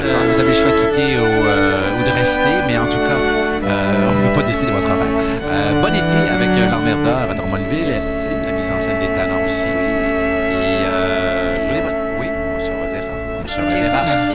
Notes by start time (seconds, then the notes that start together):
0.00 C#4 E4 A4 E5
0.89 D4 F#5
1.80 B3 B4 G5
2.71 A3 F#4 F#5
3.61 G3 B4 E5
4.49 A3 C#4 A4
5.38 D3 D4 F#5
5.87 E3
6.28 F#3
6.72 D3
7.15 A3 C#4 E5
13.46 D4 F5